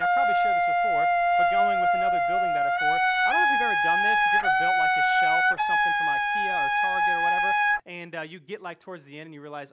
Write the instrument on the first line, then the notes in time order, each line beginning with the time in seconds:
trumpet
0.00 F5
2.78 F#5
3.30 G#5
4.43 F#5
5.57 G#5